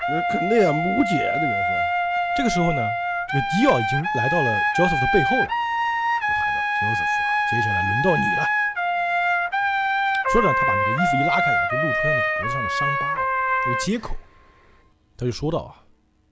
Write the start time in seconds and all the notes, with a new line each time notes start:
0.00 F5
3.28 G5
4.03 G#5
4.73 G5
5.48 A#5
6.21 G#5
8.75 F5
9.52 G5
10.24 C5
10.97 F5
11.69 D#5
12.42 C#5
13.16 C5